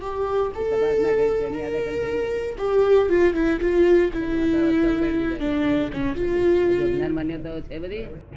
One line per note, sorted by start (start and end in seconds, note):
0.00 0.51 G4
0.54 1.53 A4
1.53 2.55 A#4
2.57 3.09 G4
3.09 3.34 F4
3.34 3.59 E4
3.60 4.11 F4
4.13 5.39 E4
5.39 5.90 D4
5.92 6.15 C#4
6.15 7.17 F4